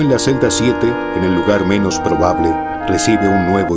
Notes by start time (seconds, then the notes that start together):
0.00 D4 F4 A#4 G#5
1.85 D#4 G5
2.79 G#4 F5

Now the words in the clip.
en la celda 7, en el lugar menos probable, recibe un nuevo